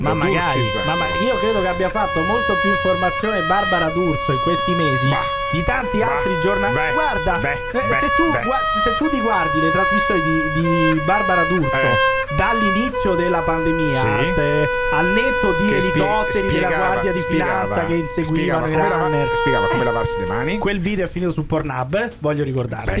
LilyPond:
\new Staff \with { instrumentName = "oboe" } { \time 4/4 \tempo 4 = 93 c''2. cis''4~ | cis''4 dis''4 cis''2~ | cis''4 b'2. | cis''4 dis''4 cis''2~ |
cis''8 c''8 cis''4 c''4 cis''4 | b'1~ | b'1~ | b'4 ais'2. | }